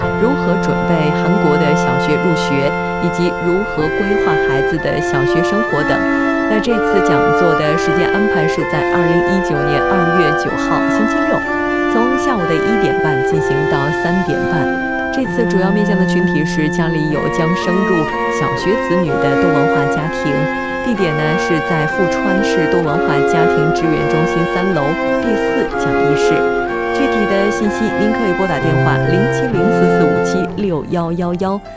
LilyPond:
<<
  \new Staff \with { instrumentName = "clarinet" } { \time 4/4 \tempo 4 = 63 f''1 | g''4 a''2 f''4 | g''4 a''4 g''4 a''4~ | a''4 g''4 a''4 g''4 |
a''2 ais''2 | f''4 gis''4 g''2 | f''4 g''2 f''4 | g''4 gis''8 g''4. f''4 | }
  \new Staff \with { instrumentName = "viola" } { \time 4/4 c''1~ | c''4. d''8 e''4 d''4~ | d''8 c''4. d''4 e''4 | d''4. c''2~ c''8~ |
c''2 cis''8 dis''8 cis''8 c''8 | ais'4 c''4 cis''4 c''8 ais'8 | gis'4 cis''4 c''8 ais'8 gis'4 | cis''4 c''4. ais'8 a'4 | }
  \new Staff \with { instrumentName = "horn" } { \time 4/4 a'1 | g'4 f'4 e'4 a'4 | g'4 f'2 e'4 | f'4 g'4. f'4 e'8 |
f'1~ | f'2. e'4 | f'2 e'4 f'4~ | f'2 e'4 c'4 | }
  \new Staff \with { instrumentName = "double bass" } { \time 4/4 f1 | e'4 f'4 cis'4 d'4 | e'4 f'4 b4 cis'4 | d'4 e'4 f'4 c'4 |
f2 ais8 a8 ais8 c'8 | cis'4 c'4 ais4 c'4 | cis'8 c'8 ais4 c'4 cis'8 c'8 | ais4 c'4 c4 f4 | }
>>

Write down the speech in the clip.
如何准备韩国的小学入学，以及如何规划孩子的小学生活等。那这次讲座的时间安排是在二零一九年二月九号星期六，从下午的一点半进行到三点半。这次主要面向的群体是家里有将升入小学子女的多文化家庭，地点呢是在富川市多文化家庭支援中心三楼第四讲义室。具体的信息您可以拨打电话零七零四四五七六幺幺幺